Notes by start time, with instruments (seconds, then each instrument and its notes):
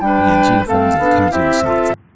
0.00 bassoon G3, clarinet D4, oboe B4, flute G5
0.65 bassoon A3, clarinet C4, oboe A4, flute F5
0.98 bassoon B3, clarinet D4
1.30 bassoon C4, clarinet E4, oboe G4, flute E5
1.64 clarinet F4, oboe A4